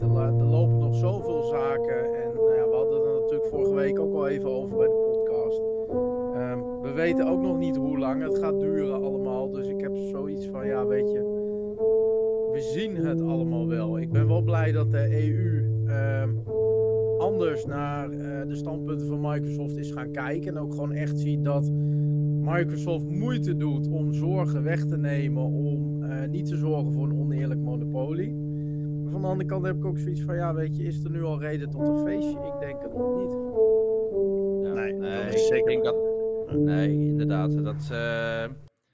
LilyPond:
\new Staff \with { instrumentName = "tuba" } { \time 4/4 \tempo 4 = 51 ais,4 ais4 a4 g4 | a4 b4 c'4 g4~ | g4 gis4 a4 e4 | a,2 a4 d4~ |
d1~ | d1~ | d2. d'8 cis'8 | b8 a8 g4 a4 d4 | }